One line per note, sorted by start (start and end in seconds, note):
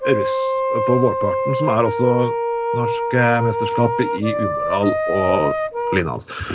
0.00 1.79 C5
1.79 4.19 A#4
4.21 4.80 D5
4.80 5.70 D#5
5.71 5.99 A#4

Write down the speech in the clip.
russ på vårparten, som er også norsk eh, mesterskap i umoral og lignende.